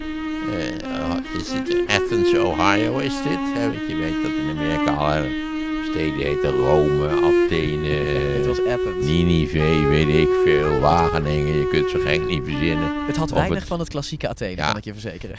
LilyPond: \new Staff \with { instrumentName = "viola" } { \time 4/4 \tempo 4 = 144 dis'2 c'4 dis'8 c'8 | f'8 fis'8 f'4 dis'4 cis'4~ | cis'4 dis'2 d'4 | dis'2. fis'4~ |
fis'4 f'4 fis'2~ | fis'2. gis'4 | fis'4. gis'16 a'16 gis'4 fis'4~ | fis'2 d'2 | }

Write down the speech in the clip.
Eh, eh, is het Athens, Ohio is dit? Hè? Want je weet dat in Amerika alle steden heten Rome, Athene, Dit was Athens. Ninive, weet ik veel, Wageningen. Je kunt ze gek niet verzinnen. Het had weinig van het klassieke Athene, kan ik je verzekeren.